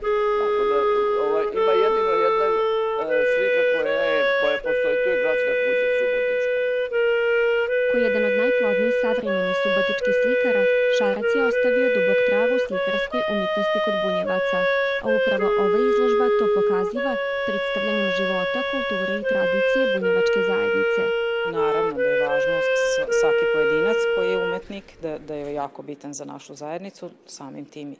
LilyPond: \new Staff \with { instrumentName = "clarinet" } { \time 4/4 \tempo 4 = 78 gis'2 a'2 | b'4 cis''4 b'2~ | b'4 ais'4 b'2 | cis''4 b'4. ais'8 b'4~ |
b'8 cis''8 dis''4. cis''4 c''8 | gis'2 cis''2~ | cis''4 c''4 ais'2 | a'8 b'8 c''4 ais'2 | }